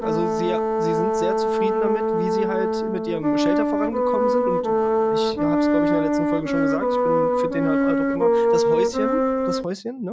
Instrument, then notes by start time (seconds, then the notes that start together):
bassoon
0.00 A3
3.20 D4
3.91 B3
4.62 A3
5.34 D4
6.43 C#4
6.78 B3
7.49 C#4
8.18 A#3
8.92 C4